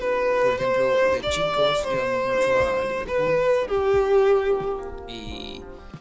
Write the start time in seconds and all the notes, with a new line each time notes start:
0.00 B4
0.58 C5
1.22 D5
1.83 C5
3.07 B4
3.67 G4